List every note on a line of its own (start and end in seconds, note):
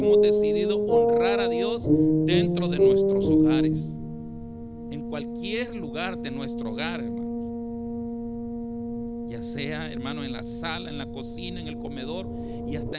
0.00 0.88 G#3
0.88 1.80 A#3
1.86 2.30 D#3
2.30 2.76 F3
2.77 3.23 G3
3.24 3.70 D#3
3.70 12.93 A#3